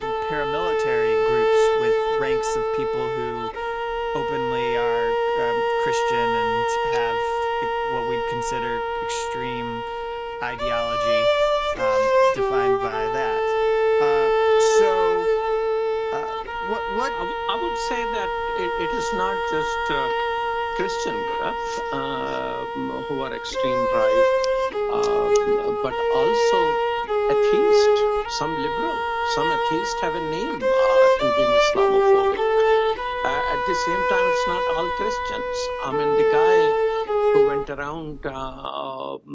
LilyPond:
\new Staff \with { instrumentName = "violin" } { \time 4/4 \tempo 4 = 51 a'2. ais'4~ | ais'1~ | ais'4 d''4 c''8 g'8 a'4~ | a'2 ais'2~ |
ais'1 | c''4 gis'4 ais'4 gis'4 | ais'2 c''8 d''8 g'8 a'8 | b'2~ b'8 a'4 gis'8 | }